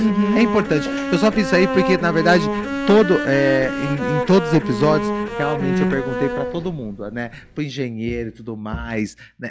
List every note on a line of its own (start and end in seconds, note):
0.00 0.65 G#3
0.65 1.31 C#4
1.34 1.99 C4
1.99 2.64 G#3
2.64 2.97 C#4
3.00 3.29 D4
3.29 3.62 D#4
3.64 3.97 C#4
3.97 4.26 B3
4.26 4.59 A#3
4.62 5.27 G#3
5.27 5.59 A#3
5.59 5.92 F#3
5.93 6.59 B3